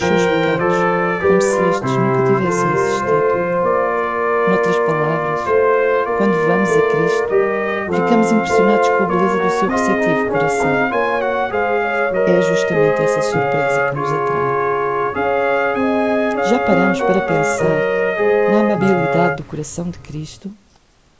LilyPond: <<
  \new Staff \with { instrumentName = "trumpet" } { \time 4/4 \tempo 4 = 99 g''4 d''2 c''4~ | c''2 d''2~ | d''4 c''4 d''2 | dis''4 f''2 cis''4 |
dis''4 f''4 gis''8 fis''8 f''4 | dis''2 f''4 cis''4~ | cis''4 f''4 gis''4 f''4 | fis''8 f''8 dis''2 f''4 | }
  \new Staff \with { instrumentName = "horn" } { \time 4/4 c''2 b'4 g'4 | a'8 ais'8 c''4. ais'4.~ | ais'4 c''4 ais'2~ | ais'4 a'4 c''4 ais'4 |
gis'2 cis''4 c''8 cis''8~ | cis''4 c''4 cis''4 gis'4~ | gis'4 cis''4 dis''4 cis''4~ | cis''2 c''4 cis''4 | }
  \new Staff \with { instrumentName = "trombone" } { \time 4/4 ais'4 a'4 g'8 f'8 e'4 | f'1~ | f'1 | g'4 c'4 f'4. fis'8 |
f'8 dis'8 cis'8 dis'8 f'8 fis'8 gis'4 | ais'4 gis'2 f'4~ | f'4 gis'2. | fis'8 gis'8 ais'4 gis'2 | }
  \new Staff \with { instrumentName = "tuba" } { \time 4/4 f8 e8 f4 g4 c4 | f8 g8 a8 f8 ais2~ | ais4 a4 ais4 a4 | g4 f4 a4 ais4 |
c'4 cis'8 c'8 ais4 gis4 | fis4 gis4 cis2~ | cis4 cis'4 c'4 cis'8 c'8 | ais8 gis8 fis4 gis4 cis4 | }
>>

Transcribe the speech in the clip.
seus pecados, como se estes nunca tivessem existido. Noutras palavras, quando vamos a Cristo, ficamos impressionados com a beleza do seu receptivo coração. É justamente essa surpresa que nos atrai. Já paramos para pensar na amabilidade do coração de Cristo?